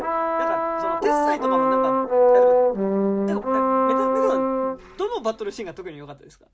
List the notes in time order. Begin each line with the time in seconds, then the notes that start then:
0.00 E4
1.04 D4
1.40 C4
2.07 B3
2.74 G3
3.42 C4